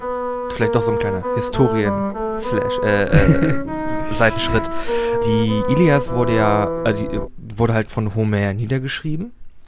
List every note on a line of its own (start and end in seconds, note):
0.00 0.57 B3
0.59 1.20 A#3
1.21 1.51 B3
1.52 1.82 A3
1.82 2.13 G3
2.13 2.41 A3
2.41 3.02 B3
3.06 3.65 C#4
3.65 4.26 D#4
4.27 4.86 E4
4.86 5.46 A#3
5.47 6.04 B3
6.04 7.26 E3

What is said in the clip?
vielleicht doch so ein kleiner Historien- Slash, äh, äh, Seitenschritt. Die Ilias wurde ja, äh, die wurde halt von Homer niedergeschrieben,